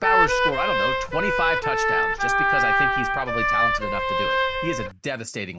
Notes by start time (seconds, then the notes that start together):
0.02 A4
0.27 B4
0.51 C5
1.11 B4
1.62 A4
2.18 G4
3.26 D5
3.80 C5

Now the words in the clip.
Bowers score, I don't know, 25 touchdowns, just because I think he's probably talented enough to do it. He is a devastating